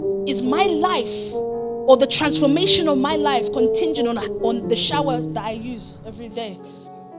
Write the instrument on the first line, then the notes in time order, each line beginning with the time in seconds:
tuba
0.00 G3
0.43 G#3
1.31 A#3
2.21 D#3
2.64 G3
3.08 G#3
3.55 A3
3.95 A#3
4.19 G#3
4.39 G3
4.62 F3
4.89 D#3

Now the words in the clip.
is my life or the transformation of my life contingent on, on the shower that I use every day?